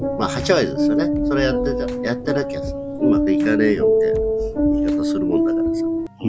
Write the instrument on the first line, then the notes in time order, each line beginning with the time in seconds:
tuba
0.00 C#4
0.75 D4
1.49 B3
2.26 C#4
2.99 D4
3.78 A3
4.55 D4
5.29 E4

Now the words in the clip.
まあ、8割ですよね。それやってた、やってなきゃさ、うまくいかねえよ、みたいな言い方するもんだからさ。い。